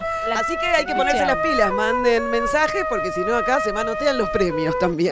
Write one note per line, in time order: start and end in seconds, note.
0.00 0.85 E5
0.85 1.27 F#5
1.27 1.69 D#5
1.69 2.12 B4
2.15 2.58 C#5
2.58 4.48 D#5
4.48 4.91 B4